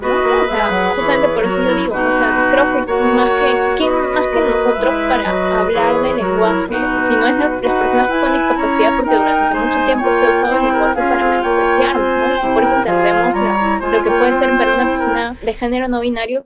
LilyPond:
<<
  \new Staff \with { instrumentName = "flute" } { \time 4/4 \tempo 4 = 126 dis''4 e''8 fis''8 cis''2 | b'2 fis''2 | dis''2 e''4 dis''4 | cis''2 b'2 |
fis''4 gis''4 ais''4 g''4 | gis''4 g''2 f''4 | g''4 gis''4 g''4 f''4 | ais''4 gis''8 g''2~ g''8 | }
  \new Staff \with { instrumentName = "oboe" } { \time 4/4 b'2. ais'4 | fis'2 cis''2 | b'1~ | b'4 ais'4 fis'2 |
b'2 cis''4 ais'4 | c''4 cis''4 c''8 ais'8 gis'4 | cis''4 c''4. ais'8 gis'4 | cis''4 c''8 cis''8 c''4. ais'8 | }
  \new Staff \with { instrumentName = "clarinet" } { \time 4/4 fis'4 gis'2 fis'8 e'8 | dis'2 fis'2~ | fis'2 e'4 fis'4 | gis'4 fis'8 e'8 dis'2 |
fis'4 e'2 dis'4~ | dis'4 f'4 e'4 f'4~ | f'2 e'4 f'4~ | f'8 e'8 f'2 e'4 | }
  \new Staff \with { instrumentName = "bassoon" } { \time 4/4 b8 ais8 gis8 fis8 e4 fis4 | b,2 ais2 | b4 ais4 gis4 fis4 | e4 fis4 b,2 |
dis'4 e'4 cis'4 dis'4 | gis4 ais4 c'4 cis'8 c'8 | ais4 c'4 c4 f4 | g4 gis8 ais8 c'2 | }
>>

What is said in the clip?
¿no? O sea, justamente por eso yo digo, ¿no? O sea, creo que más que, ¿quién más que nosotros para hablar de lenguaje, si no es las personas con discapacidad, porque durante mucho tiempo se ha usado el lenguaje para menospreciarnos, ¿no? Y por eso entendemos lo que puede ser para una persona de género no binario